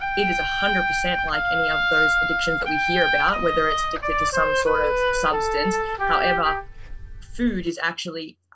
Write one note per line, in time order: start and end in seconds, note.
0.00 1.32 G5
1.32 2.65 F5
2.65 3.32 G5
3.32 3.98 D#5
4.02 4.32 D5
4.32 4.65 C5
4.65 5.32 B4
5.32 5.98 A4
5.98 6.65 G4